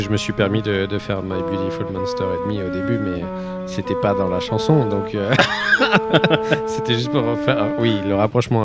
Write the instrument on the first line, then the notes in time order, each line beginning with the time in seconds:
bassoon
0.01 G#3
1.29 E3
1.94 B3
2.54 C#4
3.20 F#3
3.83 B3
4.47 A3
5.12 G#3
5.76 A3
7.01 D4